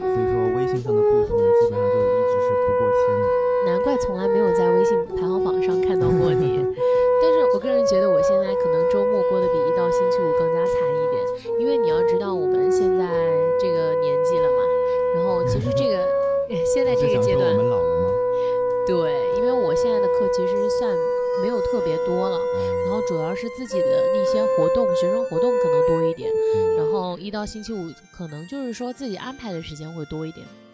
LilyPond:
\new Staff \with { instrumentName = "horn" } { \time 4/4 \tempo 4 = 71 fis'4 gis'8 ais'8 b'2~ | b'4 ais'4 fis'2 | b'4 cis''4 b'2~ | b'4. ais'4 fis'4 b'8~ |
b'2~ b'8 cis''4 b'8~ | b'1~ | b'1 | c''2 b'4 a'4 | }